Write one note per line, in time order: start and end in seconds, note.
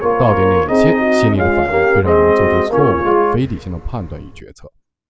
0.00 0.69 A#3
0.00 0.68 F4
0.00 0.67 A#4
0.00 0.67 C#5
0.67 1.34 C4
0.67 1.34 D#4
0.67 0.99 G#4
0.67 1.35 D#5
0.99 1.32 F#4
1.34 1.68 G#3
1.34 2.01 C#4
1.34 1.70 F4
1.34 2.06 F5
1.69 2.02 A#3
1.69 2.03 G4
2.02 2.69 G#3
2.02 2.69 C4
2.02 2.35 G#4
2.02 2.72 D#5
2.35 2.69 F#4
2.69 3.02 A#3
2.69 3.04 C#4
2.69 3.40 F4
2.69 3.39 C#5
3.04 3.37 G#3
3.04 3.38 F4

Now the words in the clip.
到底哪些心理的反应会让人们做出错误的非理性的判断与决策。